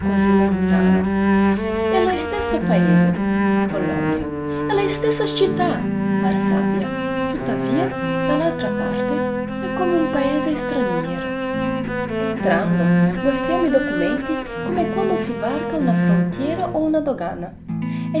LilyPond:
\new Staff \with { instrumentName = "cello" } { \time 4/4 \tempo 4 = 114 g4 fis4 g4 a4 | ais4 f4 g4 dis4 | d2. g4~ | g4 c'4 c4 c'4 |
b2 c'2 | b4 c'4. b8 a8 g8 | f4 c'4 d'4 c'8 ais8 | a4 ais4 f4 ais,4 | }